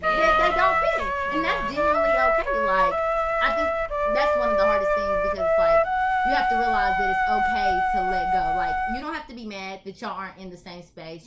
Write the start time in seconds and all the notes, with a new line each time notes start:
0.01 D#5
0.50 E5
0.99 C#5
1.75 D5
1.94 E5
2.45 C#5
2.90 E5
3.89 D5
5.37 E5
5.83 F#5